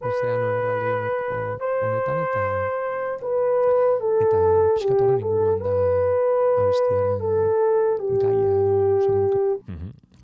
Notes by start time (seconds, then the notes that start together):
0.01 B4
1.60 C5
3.22 B4
4.00 A4
4.80 G4
5.21 A4
5.60 B4
7.20 A4
7.99 G4